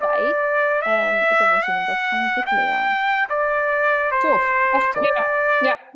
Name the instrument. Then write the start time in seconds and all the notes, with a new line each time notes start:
trumpet
0.00 D5
0.81 E5
1.62 F#5
2.46 G5
3.29 D5
4.11 C5
4.94 D5